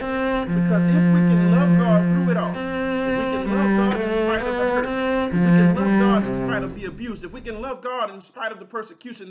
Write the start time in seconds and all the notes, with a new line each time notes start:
0.00 C4
0.47 F3
2.54 C4
3.45 G3
3.93 A3
4.39 B3
4.84 C4
5.32 F3
5.75 G3
6.22 C3